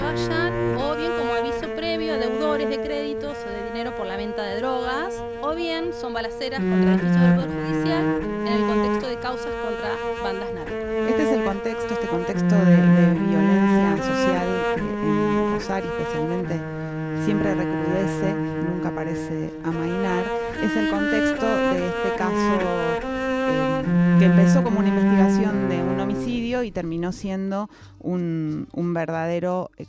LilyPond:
\new Staff \with { instrumentName = "cello" } { \time 4/4 \tempo 4 = 73 ais,4 ais4 a2 | ais1 | fis8 f8 dis4 gis4 ais4~ | ais4 a4 ais4 f4 |
g4 c'8 ais8 gis4 ais4 | dis1 | ais4 dis'8 d'8 c'8 ais8 gis8 ais8 | c'4 f4 g4 c4 | }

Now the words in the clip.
vayan, o bien como aviso previo a deudores de créditos o de dinero por la venta de drogas, o bien son balaceras contra edificios del Poder Judicial en el contexto de causas contra bandas narco. Este es el contexto, este contexto de, violencia social que en Rosario especialmente siempre recrudece, nunca parece amainar, es el contexto de este caso Em, que empezó como una investigación de un homicidio y terminó siendo un, verdadero eh,